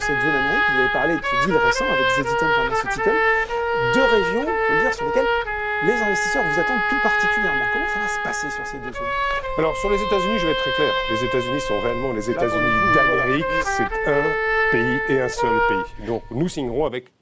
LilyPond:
\new Staff \with { instrumentName = "oboe" } { \time 4/4 \tempo 4 = 121 gis'2~ gis'8 cis''8 ais'8 c''8~ | c''8 ais'4 a'16 g'16 a'4 ais'4~ | ais'4 a'4 ais'4 gis'4~ | gis'1~ |
gis'2 cis''4 c''4~ | c''1~ | c''4 d''2 c''8 g'8 | a'2. ais'4 | }